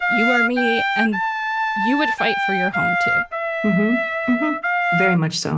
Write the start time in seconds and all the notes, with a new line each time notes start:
0.00 F5
0.55 G5
1.11 A5
2.17 G5
2.72 F5
3.31 E5
4.62 F5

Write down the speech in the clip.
you are me, and you would fight for your home too. Mm-hmm. Mm-hmm. Very much so.